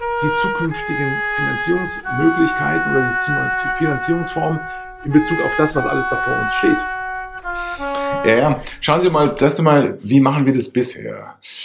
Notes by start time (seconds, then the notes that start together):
0.00 A#4
0.70 G#4
2.03 F#4
5.10 G#4
5.73 F#4
7.43 F4
7.77 C#4